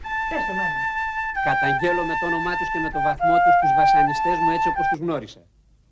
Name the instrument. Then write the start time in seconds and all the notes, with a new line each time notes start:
flute
0.03 A5
1.35 G5
1.78 A5
2.92 G5
3.19 F5
3.61 G5
4.07 A5
4.75 G5